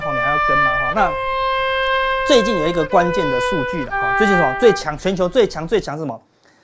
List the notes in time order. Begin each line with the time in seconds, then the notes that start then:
0.00 D5
0.95 C5
2.89 B4
3.90 G4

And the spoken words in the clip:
好，你还要跟吗？哈，那最近有一个关键的数据了哈，最近什么最强？全球最强最强什么？